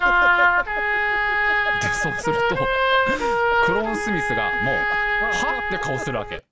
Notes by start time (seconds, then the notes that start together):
0.00 F4
0.66 G#4
2.23 A#4
2.54 C5
3.19 A#4
3.84 G#4